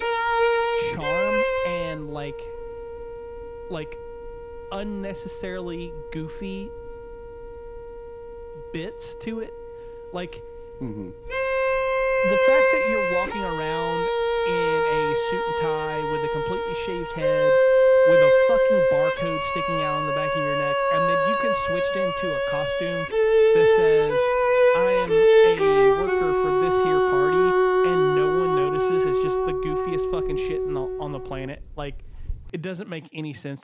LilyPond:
\new Staff \with { instrumentName = "violin" } { \time 4/4 \tempo 4 = 61 ais'4 c''4 ais'2~ | ais'1~ | ais'2.~ ais'8 c''8~ | c''4. ais'2~ ais'8~ |
ais'4. c''2 cis''8~ | cis''2.~ cis''8 a'8~ | a'8 b'4 a'8 g'8 fis'4.~ | fis'1 | }